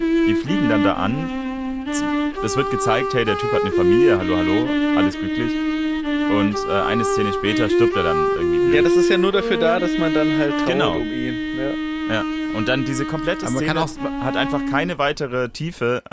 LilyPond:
\new Staff \with { instrumentName = "viola" } { \time 4/4 \tempo 4 = 129 e'4 d'4 c'2 | d'4 g'2 gis'4 | f'4 dis'4 d'4 dis'4~ | dis'4 d'4 g'2 |
dis'8 f'8 g'4 f'2 | ais4 dis'4. d'8 dis'4~ | dis'1~ | dis'2 cis'2 | }